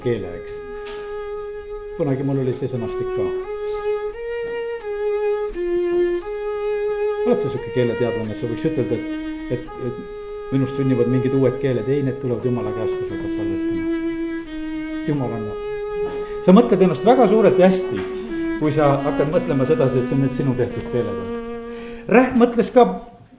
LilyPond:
\new Staff \with { instrumentName = "viola" } { \time 4/4 \tempo 4 = 87 gis'1 | fis'4 gis'4 ais'4 gis'4 | f'4 gis'2 ais'4 | dis'2 gis'2~ |
gis'2 fis'4 e'4~ | e'4 dis'4 gis'2 | fis'2~ fis'8 e'8 dis'8 cis'8 | b2 ais2 | }